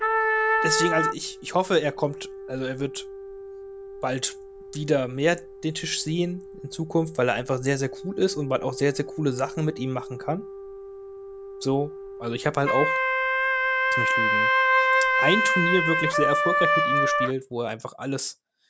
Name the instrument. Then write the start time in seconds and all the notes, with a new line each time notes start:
trumpet
0.00 A4
1.15 G4
12.66 C5
16.12 D5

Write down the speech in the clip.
Deswegen, also ich, ich hoffe, er kommt, also er wird bald wieder mehr den Tisch sehen in Zukunft, weil er einfach sehr, sehr cool ist und man auch sehr, sehr coole Sachen mit ihm machen kann. So, also ich habe halt auch, lass mich lügen, ein Turnier wirklich sehr erfolgreich mit ihm gespielt, wo er einfach alles